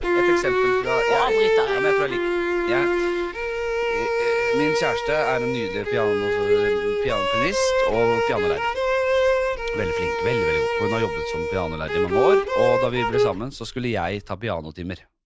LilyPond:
\new Staff \with { instrumentName = "violin" } { \time 4/4 \tempo 4 = 144 f'4 fis'4 ais'4 a'4 | g'4 f'2. | ais'1~ | ais'2 gis'2~ |
gis'4 cis''4 c''4 ais'4 | gis'8 ais'8 c''2 ais'4~ | ais'1~ | ais'8 gis'8 g'4 c''4 ais'8 gis'8 | }